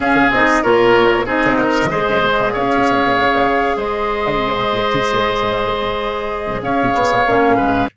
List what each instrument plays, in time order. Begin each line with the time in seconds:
0.00 bassoon C#4, clarinet C#4, oboe G#4, flute F5
0.30 bassoon C4, clarinet D#4, flute D#5
0.62 bassoon A#3, clarinet F4, oboe A#4, flute C#5
1.25 bassoon C4, clarinet D#4, oboe G#4, flute D#5
1.58 oboe A#4
1.89 bassoon G#3, clarinet G#4, oboe C5
2.53 bassoon C#4, oboe C#5, flute F5
3.16 bassoon C#3
3.76 bassoon G#3, oboe C5, flute D#5
6.61 bassoon C#4, oboe C#5, flute F5
6.94 bassoon B3
7.26 bassoon A#3, clarinet C#4
7.56 bassoon G#3, oboe B4